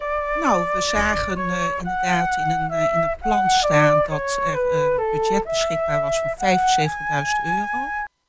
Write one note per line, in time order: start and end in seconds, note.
0.00 1.36 D5
1.36 1.81 C#5
1.84 2.69 F#5
2.69 3.15 E5
3.21 3.62 F#5
3.62 4.07 D5
4.09 4.54 C#5
4.54 4.98 B4
4.98 5.43 A4
5.45 6.36 E5
6.38 6.83 F#5
6.83 8.07 G#5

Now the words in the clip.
Nou, we zagen eh, inderdaad in een, eh, in een plan staan dat er eh, budget beschikbaar was van 75.000 euro.